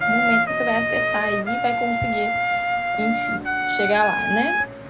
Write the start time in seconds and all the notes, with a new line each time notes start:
0.00 F5
0.46 D#5
1.45 F5
3.44 F#5
3.93 G#5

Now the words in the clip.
momento você vai acertar aí e vai conseguir, enfim, chegar lá, né?